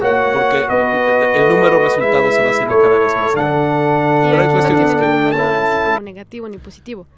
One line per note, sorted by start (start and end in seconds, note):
0.00 0.67 A#3
0.00 2.00 F#4
0.00 0.67 C#5
0.00 0.69 F#5
0.68 1.36 B3
0.68 2.67 B4
0.68 2.00 D#5
1.36 2.01 A3
2.00 2.67 G#3
2.00 3.33 E4
2.00 2.66 E5
2.67 3.34 A3
2.67 5.98 A4
2.67 3.35 C#5
3.33 4.67 D3
3.33 5.33 D4
3.33 5.01 F#5
4.68 5.32 D4
5.01 5.31 G5
5.31 5.98 C#4
5.31 5.98 A5
5.37 5.98 E4